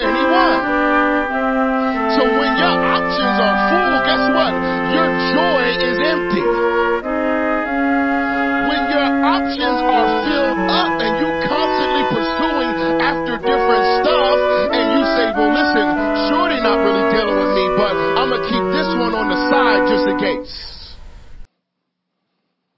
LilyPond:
<<
  \new Staff \with { instrumentName = "flute" } { \time 4/4 \tempo 4 = 94 c''4 d''4 e''2 | d''2 e''8 d''8 c''4~ | c''2 cis''4 dis''4 | f''2. fis''4 |
gis''2 a''4 gis''4~ | gis''4 fis''4 d''4 e''4 | fis''4 e''2 d''4 | cis''2 b'2 | }
  \new Staff \with { instrumentName = "oboe" } { \time 4/4 g'2. a'4~ | a'4 g'2 a'4~ | a'2 ais'4 gis'4~ | gis'2. b'4~ |
b'8 a'8 b'2.~ | b'4 cis''4 b'4 a'8 g'8 | fis'4 b'4 cis''4. b'8~ | b'4 ais'4 fis'2 | }
  \new Staff \with { instrumentName = "clarinet" } { \time 4/4 e'4 d'4 c'2~ | c'4 b4 c'2~ | c'4 f'2 dis'4 | cis'2. dis'4 |
e'2 fis'4 e'4~ | e'4 fis'2 e'4 | d'2 cis'4 d'8 fis'8 | g'4 fis'8 e'8 d'2 | }
  \new Staff \with { instrumentName = "bassoon" } { \time 4/4 c'4 b4 c'4 a4 | f4 g4 c4 f4~ | f2 ais4 c'4 | cis'4 cis4 cis'4 b8 a8 |
gis8 fis8 e4 dis'4 e'4 | e4 ais4 b4 cis'4 | d'4 gis4 ais4 b4 | e4 fis4 b2 | }
>>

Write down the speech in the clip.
anyone. So when your options are full, guess what? Your joy is empty. When your options are filled up and you constantly pursuing after different stuff and you say, well listen, Shorty not really dealing with me, but I'm gonna keep this one on the side just in case.